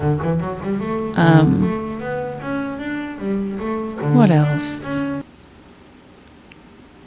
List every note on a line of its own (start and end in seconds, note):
0.00 0.19 D3
0.22 0.40 E3
0.40 0.60 F#3
0.62 0.80 G3
0.80 1.20 A3
1.21 1.61 D3
1.61 2.00 A3
2.00 2.40 B3
2.41 2.78 C#4
2.78 3.18 D4
3.18 3.58 G3
3.59 3.99 A3
4.01 4.41 D3
4.41 4.81 D4
4.83 5.21 C#4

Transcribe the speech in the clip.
Um what else?